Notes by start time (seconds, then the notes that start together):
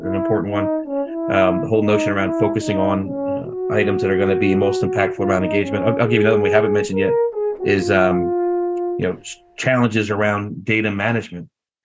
0.00 E4
0.44 D#4
0.84 C#4
1.06 E4
1.73 D#4
2.16 E4
2.58 D#4
3.03 C#4
3.44 F#4
5.17 F4
5.38 D#4
5.59 C#4
6.02 G#4
6.92 A#4
7.32 G#4
7.59 F#4
7.77 F4